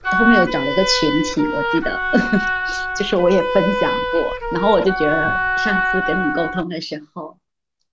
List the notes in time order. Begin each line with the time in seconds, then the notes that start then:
0.03 F#4
0.46 B4
1.37 A#4
1.81 F#4
3.18 B4
4.40 A#4
4.86 F#4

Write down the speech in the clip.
后面有找了一个群体，我记得，就是我也分享过，然后我就觉得上次跟你沟通的时候，